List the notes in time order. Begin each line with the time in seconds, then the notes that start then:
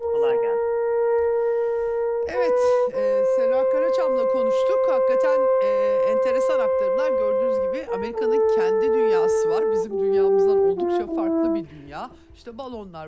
0.00 A#4
2.33 B4
2.93 C5
7.87 A#4
8.14 A4
9.89 G4
10.76 F4
11.07 E4